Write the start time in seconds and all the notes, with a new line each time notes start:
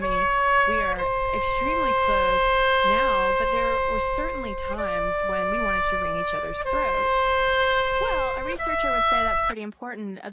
0.00 C#5
0.97 C5
4.77 D5
6.65 C5
8.58 E5